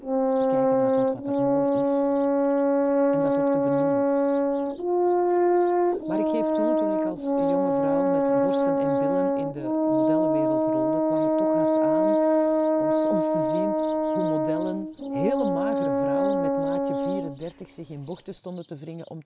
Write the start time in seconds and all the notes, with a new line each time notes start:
0.00 C4
1.17 C#4
4.78 F4
5.99 D#4
7.15 C#4
9.55 D#4
14.99 C#4